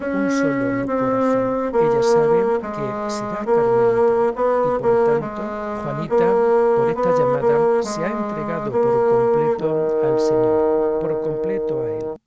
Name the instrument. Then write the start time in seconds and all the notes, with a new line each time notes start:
bassoon
0.00 C#4
0.87 C4
1.72 A#3
2.61 G#3
3.45 A#3
4.35 B3
4.82 A#3
5.20 G#3
6.09 A#3
6.94 B3
7.41 A#3
7.83 G#3
8.72 A#3
9.57 D#3